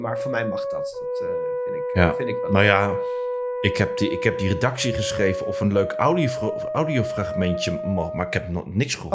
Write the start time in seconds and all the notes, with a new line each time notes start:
0.00 C#5
0.93 B4
4.74 C#5
5.71 D#5